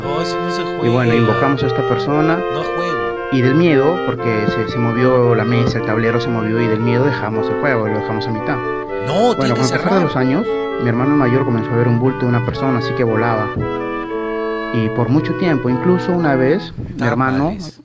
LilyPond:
<<
  \new Staff \with { instrumentName = "oboe" } { \time 4/4 \tempo 4 = 115 c''2 d''4 dis''4 | f''8 dis''8 d''4 c''4 dis''4 | c''4 d''4 dis''4 d''4 | c''4 ais'4 a'4 g'4 |
d''4 e''2 d''8 e''8~ | e''4 d''4 a'4 b'4 | cis''4 d''4 e''8 d''8 cis''4~ | cis''4 b'4 a'4 gis'4 | }
  \new Staff \with { instrumentName = "clarinet" } { \time 4/4 a'2 ais'2 | c''4. ais'4 a'8 c''8 ais'8 | a'2 g'4 f'8 ais'8~ | ais'8 a'4 g'8 fis'4 g'4 |
fis'4 b'4 a'4. b'8 | a'8 g'8 fis'2 g'8 b'8 | a'8 g'8 fis'4 e'2~ | e'4 fis'4 e'8 dis'8 e'4 | }
  \new Staff \with { instrumentName = "saxophone" } { \time 4/4 f'2. g'4 | f'2. g'4 | f'4 d'8 c'8 ais8 c'8 d'16 dis'16 f'8~ | f'8 dis'8 d'4 c'4 d'4~ |
d'2 cis'4 d'4 | cis'4 d'2. | cis'4 d'4 b4 a4~ | a4. fis8 b2 | }
  \new Staff \with { instrumentName = "tuba" } { \time 4/4 f2 ais4 a8 g8 | a4 ais4 f'4 c'4 | f4 fis4 g8 a8 ais4 | f4 g4 a4 ais4 |
b8 a8 g2 fis8 g8 | a4 d2 g4 | a4 b4 gis4 a4~ | a4 dis4 b,4 e4 | }
>>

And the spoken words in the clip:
No, eso no se y juega. bueno, invocamos a esta persona No es juego. y del miedo, porque se, se movió la mesa, el tablero se movió y del miedo dejamos el juego, lo dejamos a mitad. No, Bueno, con el pasar de los años, mi hermano mayor comenzó a ver un bulto de una persona, así que volaba. Y por mucho tiempo, incluso una vez, mi hermano,